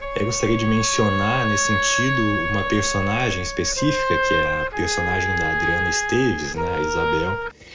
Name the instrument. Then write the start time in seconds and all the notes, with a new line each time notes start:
oboe
0.00 C#5
3.76 C5
4.71 G#4
6.55 A#4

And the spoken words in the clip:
Eu gostaria de mencionar nesse sentido uma personagem específica, que é a personagem da Adriana Esteves, né, a Isabel,